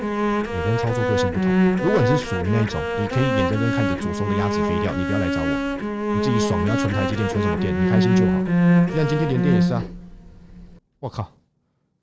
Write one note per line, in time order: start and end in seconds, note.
0.00 0.44 G#3
0.45 0.87 A#3
0.87 1.32 B3
1.35 1.78 F#3
1.78 2.22 B3
2.22 2.45 A#3
2.45 2.67 G#3
2.68 3.10 A#3
3.10 3.53 C4
3.53 3.97 C#4
4.00 4.88 G#3
4.89 5.78 C#4
5.80 6.67 G#3
6.67 6.89 C#4
6.91 7.13 C4
7.14 7.35 A#3
7.35 7.57 G#3
7.57 8.45 F#3
8.46 8.88 F3
8.88 9.33 A#3
9.34 9.78 F3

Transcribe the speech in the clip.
每个人操作个性不同，如果你是属于那一种，你可以眼睁睁看着煮熟的鸭子飞掉，你不要来找我，你自己爽。你要存台积电，存什么电？你开心就好。就像今天连电也是啊，我靠，